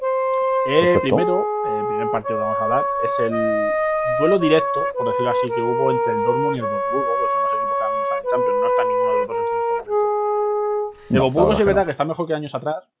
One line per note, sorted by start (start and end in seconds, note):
0.00 1.09 C5
1.10 2.19 G#4
2.22 3.30 C#5
3.30 4.37 D#5
4.37 4.92 C#5
4.93 5.47 B4
5.47 6.56 A#4
6.59 8.22 C#5
8.23 9.27 B4
9.27 9.81 A#4
9.85 10.94 G#4